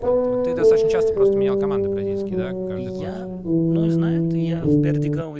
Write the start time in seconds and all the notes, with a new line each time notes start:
0.02 B3
0.59 A3
1.15 G3
2.30 F#3
3.44 E3
4.63 D3